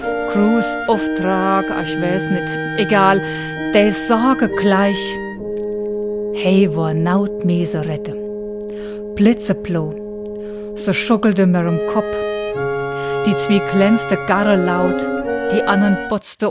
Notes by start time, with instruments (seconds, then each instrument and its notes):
0.00 tuba A#3, horn D4, viola A#4, clarinet F5
0.87 horn D#4, tuba D#4, clarinet G5
1.80 tuba D#3
3.55 tuba D#4
4.47 tuba G3, clarinet A#5
5.37 tuba G#3, viola C5, clarinet G#5
11.63 horn G#4, clarinet D#5
12.54 tuba C#3, viola C#5, clarinet F5
14.32 tuba C#4, horn C#4, viola G#4
14.78 tuba C4
15.23 tuba A#3, viola A#4, clarinet F#5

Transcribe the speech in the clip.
Cruise Auftrag, ich weiß nicht, egal, de Sorge gleich. Hey, war naut Meserette. Blitzeplo. So schuckelte mir im Kopf. Die zwie glänzte garre laut, die anderen botzte